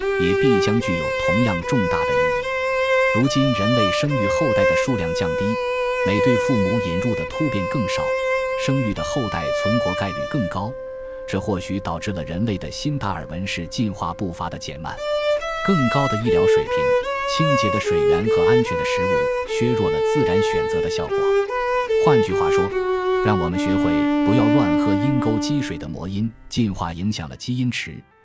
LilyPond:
\new Staff \with { instrumentName = "violin" } { \time 4/4 \tempo 4 = 74 g'4 c''4 b'4 c''4 | d''4 c''4 b'2~ | b'4 c''2 d''4~ | d''4 c''2.~ |
c''2~ c''8 d''8 e''4 | a'8 b'8 cis''4 gis'8 a'8 b'4 | a'2 g'8 b'8 a'8 g'8 | fis'4 d'2. | }